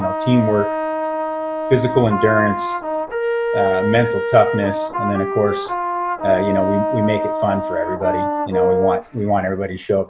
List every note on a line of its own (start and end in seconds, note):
0.00 2.07 D#4
2.09 2.82 F4
2.82 3.08 D#4
3.10 4.64 A#4
4.64 4.90 D#4
4.93 5.14 F4
5.14 5.66 G4
5.68 6.19 F4
6.19 8.00 D#4
8.02 8.49 D4
8.49 9.01 A#3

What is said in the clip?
know, teamwork, physical endurance, uh, mental toughness, and then of course, uh, you know, we we make it fun for everybody. You know, we want we want everybody to show up,